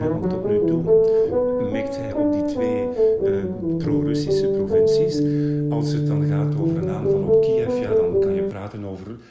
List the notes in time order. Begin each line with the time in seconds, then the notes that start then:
0.00 E3
0.21 F#3
0.43 G#3
0.61 E3
0.86 A3
1.31 B3
1.71 C#4
2.14 D4
2.55 B3
2.96 A3
3.19 G3
3.41 F#3
3.61 E3
3.83 D3
4.26 G3
4.69 A3
5.11 D3
6.58 E3
6.79 F#3
7.03 G3
7.26 A3
7.65 B3
7.87 A3
8.12 G3